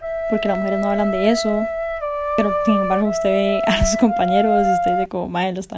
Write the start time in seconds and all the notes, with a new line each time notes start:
0.00 E5
2.00 D5
3.03 E5
4.05 F5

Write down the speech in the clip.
porque las mujeres no hablan de eso, pero sin embargo usted ve a sus compañeros y usted dice como, madre,